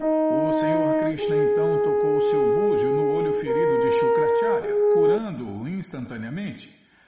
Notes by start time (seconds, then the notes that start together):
0.00 D#4
1.18 G#4
3.46 A#4
4.62 G#4